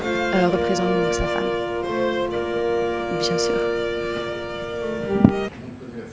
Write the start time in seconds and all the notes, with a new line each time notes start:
0.00 A3 F4 C5 F5
0.45 A#3 A#4 D5
1.81 C5
1.87 A3
2.30 A#3 A#4 D5
4.81 A3
5.05 G3 G4
5.30 D#5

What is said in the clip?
euh, représentent donc sa femme. Bien sûr.